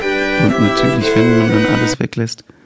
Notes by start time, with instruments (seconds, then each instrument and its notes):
0.00 tuba G3, cello D4, viola B4, violin G5
0.48 tuba C4, cello E4, viola G4, violin E5
0.75 tuba B3
1.00 tuba A3, viola C5, violin F#5
1.46 tuba B3, cello D#4, viola B4